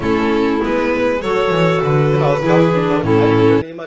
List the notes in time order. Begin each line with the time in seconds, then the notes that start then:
0.00 A3 C#4 E4 A4
0.60 G#3 B3 B4
1.21 F#3 F#4 A4 C#5
1.50 E3
1.82 D3 B4
2.42 E3 E4 G#4
2.74 D4
3.02 A2 C#4 E4 A4